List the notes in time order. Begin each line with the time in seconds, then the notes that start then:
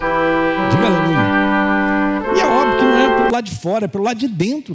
0.00 E3 E4 G4 B4
0.56 F#3
1.13 G3 D4
2.19 A3 F#4 A4 C5
2.76 G4